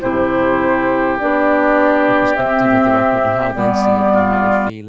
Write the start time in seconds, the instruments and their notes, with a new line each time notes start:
0.00 bassoon C3, clarinet E4, oboe G4, flute C5
1.18 bassoon B3, clarinet D4, flute D5
2.35 bassoon C4, clarinet C4, flute E5
3.54 bassoon G3, clarinet B3, flute D5
4.12 oboe F4